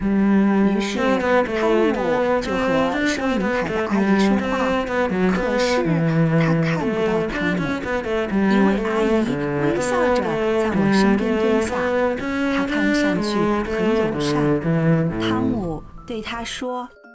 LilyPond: \new Staff \with { instrumentName = "cello" } { \time 4/4 \tempo 4 = 123 g2 c'8 b8 a4 | b4 c'4 d'8 c'8 b8 a8 | g4 c'4 b8 fis8 b4 | e2 a4 d'8 cis'8 |
b8 a8 g4 a4 d4 | b4 a4 g4 a4 | b4 cis'4 d'4 gis4 | a4 d4 e4 a,4 | }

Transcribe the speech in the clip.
于是汤姆就和收银台的阿姨说话，可是他看不到汤姆。一位阿姨微笑着在我身边蹲下，她看上去很友善。汤姆对她说